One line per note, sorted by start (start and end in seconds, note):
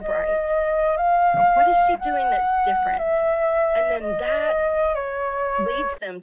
0.00 0.96 D#5
0.96 1.96 F5
1.98 2.97 F#5
2.97 3.97 E5
3.99 4.95 D#5
4.95 5.95 C#5